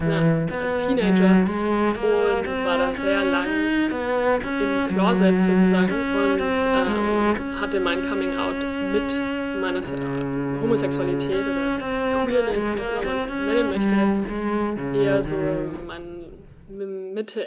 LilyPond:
\new Staff \with { instrumentName = "cello" } { \time 4/4 \tempo 4 = 122 e4 b4 fis4 gis4 | ais4 c'4 cis'4 dis'4 | b4 cis'4 fis2 | cis'4 c'4 gis4 cis'4~ |
cis'1 | cis2. cis'4 | c'4 ais8 gis8 ais8 c'8 cis'4 | g4 gis4 cis4 dis4 | }